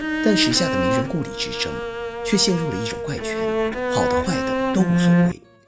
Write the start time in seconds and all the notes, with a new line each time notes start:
0.00 D#4
0.54 C4
1.05 A#3
3.19 A3
3.73 B3
4.24 C4
4.77 F3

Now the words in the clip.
但时下的名人故里之争，却陷入了一种怪圈。好的坏的都无所谓，